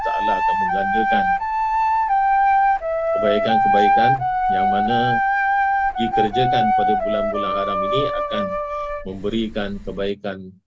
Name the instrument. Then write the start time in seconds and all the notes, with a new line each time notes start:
flute
0.00 A5
0.68 G5
1.39 A5
2.08 G5
2.80 E5
3.48 G5
4.19 F#5
4.87 G5
5.93 F#5
6.11 G5
6.31 F#5
7.00 E5
7.33 D5